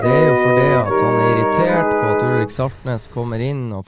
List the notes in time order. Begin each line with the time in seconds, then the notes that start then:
0.00 B3 F#4 B4 D#5
0.84 G3 D#4 A#4 C#5
1.67 G#3 G#4 B4